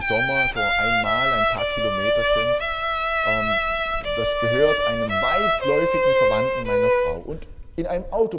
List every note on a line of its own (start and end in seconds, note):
0.00 0.52 G5
0.55 1.04 F5
1.04 1.56 E5
1.57 2.59 D5
2.59 4.03 E5
4.04 5.08 D5
5.09 5.60 E5
5.60 6.64 C5
6.65 7.17 B4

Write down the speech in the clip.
Sommer, so einmal ein paar Kilometerchen. Ähm, das gehört einem weitläufigen Verwandten meiner Frau. Und in einem Auto